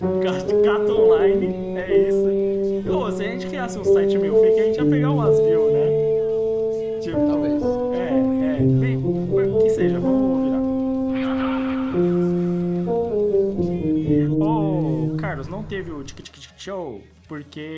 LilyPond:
\new Staff \with { instrumentName = "tuba" } { \time 4/4 \tempo 4 = 126 fis4 gis4 a8 g8 fis4 | g2 fis2 | g4 a4 d4 a4~ | a2. d'4 |
b4 c'4 c4 f8 g8 | a8 f8 c'2.~ | c'4 f2 ais8 gis8 | g8 f8 dis8 d8 dis2 | }